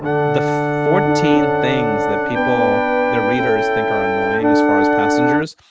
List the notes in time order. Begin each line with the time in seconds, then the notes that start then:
0.00 D3 D4 A4 F#5
1.04 D4
1.32 C#4
2.33 B3 B4 G5
3.35 C#4 E4 A4
4.39 D4 F#5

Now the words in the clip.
the 14 things that people, their readers, think are annoying as far as passengers.